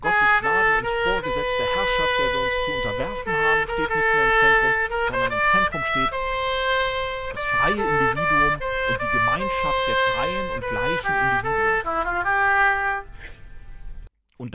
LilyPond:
\new Staff \with { instrumentName = "oboe" } { \time 4/4 \tempo 4 = 147 gis'4 a'4 ais'4 b'4~ | b'1 | a'4 ais'8 a'2~ a'8 | ais'8 c''8 d''4 e''4 c''4~ |
c''2 d''4 a'4 | d''4 c''4 d''4 c''4~ | c''2 b'4 g'4 | a'4 e'8 f'8 g'2 | }